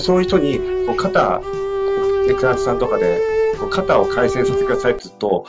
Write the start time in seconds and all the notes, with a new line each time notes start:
0.01 F#4
1.42 G4
2.84 A4
3.56 G4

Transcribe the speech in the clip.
そういう人に、こう肩、こう、ね、クラントさんとかで、こう肩を回旋させてくださいって言うと、